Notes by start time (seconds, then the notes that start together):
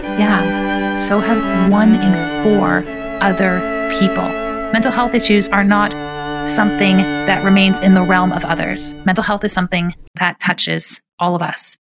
0.00 D4 B4 G5
0.06 G3
1.12 A3 C#4 A4 E5
1.42 G3
1.70 F#3 D4 F#5
2.01 E3
2.27 D3
2.84 A3 C#4 E5
5.66 D3 D4 F#5